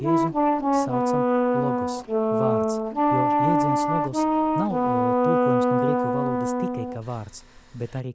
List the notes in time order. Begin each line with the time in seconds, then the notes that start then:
0.00 E4
0.31 D4
0.60 C#4
0.86 B3
2.05 A3
2.92 D4
4.10 D#4
4.67 B3